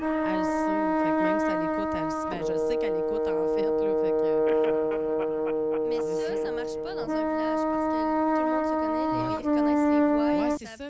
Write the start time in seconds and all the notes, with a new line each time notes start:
0.00 D#4
2.37 D#3
7.06 D#4
9.42 D4